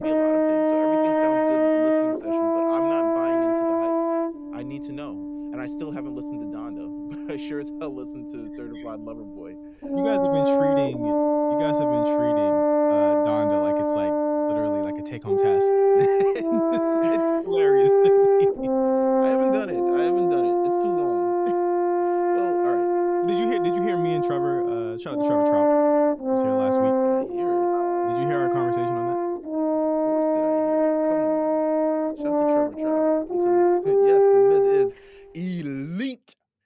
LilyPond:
\new Staff \with { instrumentName = "horn" } { \time 4/4 \tempo 4 = 55 dis'2 e'2 | d'1~ | d'4 cis'4 d'2~ | d'2 g'4 e'4 |
g'4 c'4 f'2~ | f'2. d'4 | c'4 f'2 dis'4~ | dis'4. d'8 dis'8 f'8 g'4 | }